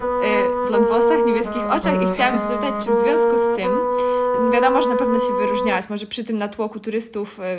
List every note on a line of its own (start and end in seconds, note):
0.00 0.71 B3
0.71 1.44 A#3
1.44 1.80 G#3
1.82 2.16 F#3
2.16 2.85 G#3
2.85 3.58 A#3
3.61 5.78 B3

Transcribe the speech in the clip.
y, blond włosach, niebieskich oczach i chciałam się zapytać, czy w związku z tym, wiadomo, że na pewno się wyróżniałaś, może przy tym natłoku turystów